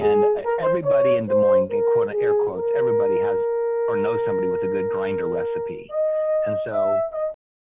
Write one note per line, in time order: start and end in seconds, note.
0.00 0.42 G#4
0.43 0.61 A#4
0.61 0.82 C5
0.82 1.24 C#5
1.27 1.69 C5
1.69 2.10 A#4
2.10 2.52 G#4
2.53 5.89 A#4
5.89 6.70 D#5
6.70 7.12 E5
7.12 7.33 D#5